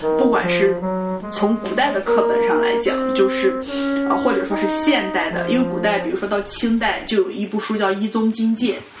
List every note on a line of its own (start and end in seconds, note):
0.00 0.41 D#3
0.41 0.80 F3
0.80 1.21 F#3
1.21 2.02 G#3
2.06 2.84 A#3
2.84 3.65 C4
3.66 4.47 C#4
4.49 5.30 D#4
5.30 6.11 F3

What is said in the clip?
不管是从古代的课本上来讲，就是啊、或者说是现代的，因为古代比如说到清代就有一部书叫《医宗金鉴》